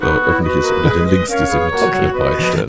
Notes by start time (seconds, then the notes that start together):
0.00 B3 D#4 F#4 B4
0.24 E4 C#5
0.41 F#4 B4 D#5
0.62 A#3
0.85 G#3 G#4
1.07 B4 D#5
1.27 C#4 A#4 C#5 F5
1.48 B3 G#4
1.70 A#3 F#4 F#5
1.91 F#3
2.11 B3 B4 D#5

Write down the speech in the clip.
äh, öffentlich ist, unter den Links, die Sie mit okay. äh, bereitstellen.